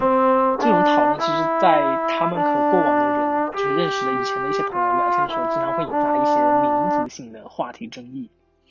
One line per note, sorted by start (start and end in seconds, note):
0.00 0.59 C4
0.60 1.18 D4
1.18 2.34 E4
2.34 3.52 D4
3.53 4.71 G4
4.71 5.29 F4
5.29 5.88 E4
5.90 7.06 D4